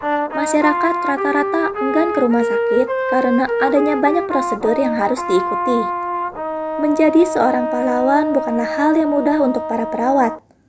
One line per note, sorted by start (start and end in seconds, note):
0.01 0.30 D4
0.30 0.59 D#4
0.60 1.16 F4
1.16 1.74 G4
1.74 2.30 G#4
2.30 2.87 A#4
2.87 3.45 C5
3.47 3.75 A#4
3.75 4.03 G#4
4.03 4.30 G4
4.30 4.59 F4
4.64 5.17 D#4
5.17 6.32 F4
6.35 10.39 D#4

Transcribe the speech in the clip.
Masyarakat rata-rata enggan ke rumah sakit karena adanya banyak prosedur yang harus diikuti. Menjadi seorang pahlawan bukanlah hal yang mudah untuk para perawat.